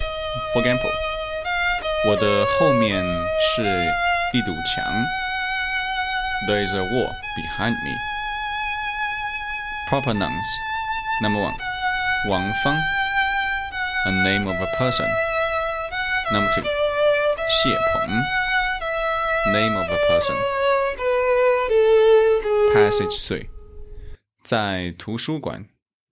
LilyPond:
\new Staff \with { instrumentName = "violin" } { \time 4/4 \tempo 4 = 83 dis''2 f''8 dis''8 cis''4 | dis''4 f''4 fis''2~ | fis''2 gis''2~ | gis''2 a''2 |
fis''4 g''2 fis''4 | e''2 fis''8 e''8 d''4 | e''4 fis''4 e''4. d''8 | cis''4 b'4 a'4 gis'4 | }